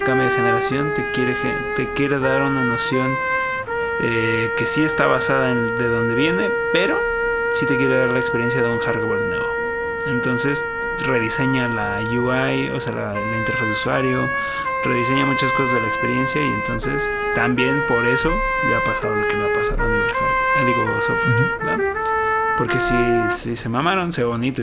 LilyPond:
\new Staff \with { instrumentName = "trumpet" } { \time 4/4 \tempo 4 = 82 g'4 gis'2 ais'4 | c''4 ais'2.~ | ais'1~ | ais'1~ |
ais'2 c''4 cis''4 | c''2. gis'4 | ais'4 c''4 gis'4 ais'8 c''8~ | c''8 ais'4 a'16 g'16 a'4 f'4 | }